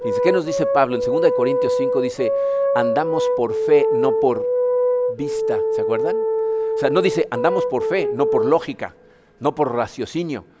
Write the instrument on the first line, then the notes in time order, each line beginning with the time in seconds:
horn
0.00 B4
0.44 C#5
0.87 B4
2.15 C#5
3.00 B4
3.45 A4
4.31 B4
5.18 A4
7.31 B4
7.76 A4
7.95 G#4
8.16 A4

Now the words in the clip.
¿qué nos dice Pablo? En 2 Corintios 5 dice, andamos por fe, no por vista. ¿Se acuerdan? O sea, no dice, andamos por fe, no por lógica, no por raciocinio.